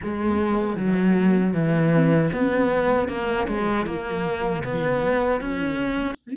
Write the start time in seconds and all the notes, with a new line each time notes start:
0.02 G#3
0.76 F#3
1.53 E3
2.33 B3
3.08 A#3
3.47 G#3
3.86 A#3
4.64 B3
5.40 C#4